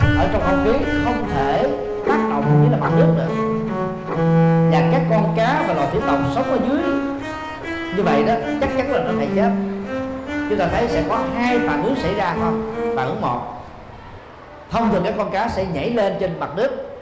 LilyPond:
\new Staff \with { instrumentName = "double bass" } { \time 4/4 \tempo 4 = 146 d'4 cis'4 d'4 gis4~ | gis4 a4 d4 e4 | a4 fis4 e2~ | e4. e'8 dis'8 cis'4 c'8~ |
c'8 cis'4 dis'4 e'4 a8~ | a8 d'8 c'8 b8 a8 g4. | c'4 d'4 dis'8 d'8 c'4 | d'4 dis'4 a4 ais4 | }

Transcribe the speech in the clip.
ở trong không khí không thể tác động với là mặt nước được. Và các con cá và loài thủy tộc sống ở dưới như vậy đó, chắc chắn là nó phải chết. Chúng ta thấy sẽ có hai phản ứng xảy ra thôi. Phản ứng một, thông thường các con cá sẽ nhảy lên trên mặt nước,